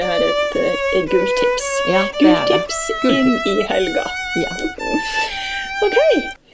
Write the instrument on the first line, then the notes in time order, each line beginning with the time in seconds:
violin
0.00 D5
0.53 C#5
1.06 B4
1.59 C#5
2.13 D5
2.69 E5
3.69 F#5
4.79 A5
5.28 G5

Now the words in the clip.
det her er et, eh, et gulltips. Ja. Gulltips inn i helga. Ja. OK.